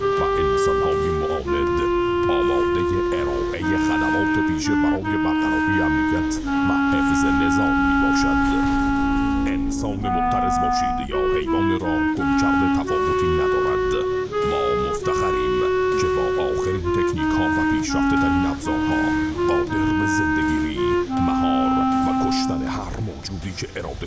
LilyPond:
\new Staff \with { instrumentName = "clarinet" } { \time 4/4 \tempo 4 = 84 g'2 f'2~ | f'4 dis'4. d'8 dis'4~ | dis'4 cis'2.~ | cis'2 b4. fis'8 |
e'8 dis'8 cis'4 fis'2 | gis'4 fis'2~ fis'8 f'8 | dis'4 cis'4 dis'4 f'8 dis'8~ | dis'4 f'8 c'2~ c'8 | }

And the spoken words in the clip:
و انسانهای معاند آماده ارائه خدمات ویژه برای برقراری امنیت و حفظ نظام می باشد انسان معترض باشید یا حیوان را گم کرده تفاوتی ندارد ما مفتخریم که با آخرین تکنیک ها و پیشرفته ترین ابزارها قادر به زندگیری مهار و کشتن هر موجودی که اراده